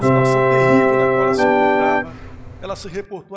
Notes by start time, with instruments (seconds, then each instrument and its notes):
0.00 tuba C3, trombone C4, horn G4, trumpet E5
0.68 tuba C4
1.36 tuba B3, trombone D4, trumpet G5